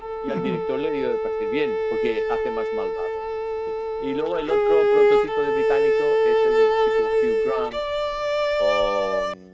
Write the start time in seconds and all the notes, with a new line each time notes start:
0.00 A4
4.49 G#4
5.27 A4
7.72 D5